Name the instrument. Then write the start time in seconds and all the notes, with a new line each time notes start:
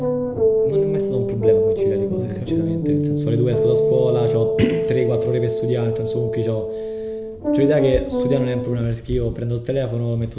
tuba
0.00 B3
0.36 A3
0.70 G3
1.41 A3
1.76 G3
2.10 F#3
2.47 E3
2.81 D3
3.50 A3
7.44 D4
7.77 C#4
8.11 B3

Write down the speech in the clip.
Non è mai stato un problema conciliare le cose, sinceramente. Nel senso, alle due esco da scuola, ho 3-4 ore per studiare, nel senso comunque ho C'ho l'idea che studiare non è un problema perché io prendo il telefono, lo metto